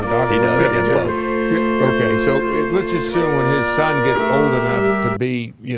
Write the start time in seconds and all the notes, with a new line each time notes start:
0.00 A#3 F4 A#4 D5
1.06 A3 C5
3.11 A#3 A#4 D5
4.15 A3 G4 E5
4.68 G3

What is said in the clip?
or daughters. He does. make He has both. Yeah, yeah. Okay, so uh, let's just assume when his son gets old enough to be, you